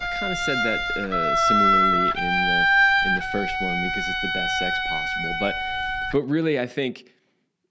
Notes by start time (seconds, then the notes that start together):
0.00 F5
1.10 E5
2.15 G5
3.20 F#5